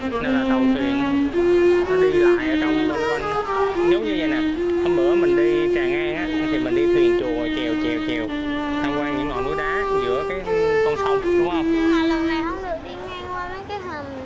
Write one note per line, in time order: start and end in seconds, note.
0.00 0.11 C4
0.11 0.23 A#3
0.23 0.76 C4
0.77 1.30 C#4
1.33 1.86 F4
1.86 2.11 F#4
2.11 2.38 F4
2.38 2.92 D#4
2.94 3.20 A#4
3.20 3.45 G#4
3.45 3.72 G4
3.75 4.01 F4
4.02 4.55 D#4
4.55 6.14 F4
6.14 6.68 D#4
6.69 7.22 F4
7.22 8.28 D#4
8.28 9.33 D4
9.33 10.40 G4
10.46 10.95 A4
10.95 11.22 G4
11.23 11.50 F4
11.50 12.57 E4